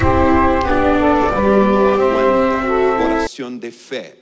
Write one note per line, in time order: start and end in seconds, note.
0.00 0.63 C4
0.00 0.63 E4
0.00 0.98 G4
0.00 0.67 C5
0.63 1.29 B3
0.63 1.29 D4
0.63 1.99 D5
0.98 1.31 A4
1.29 1.95 G3
1.29 2.61 G4
1.29 1.98 B4
1.95 3.27 C4
1.95 2.64 C5
1.95 3.27 E5
2.62 2.95 F#4
2.62 3.27 A4
2.96 3.27 E4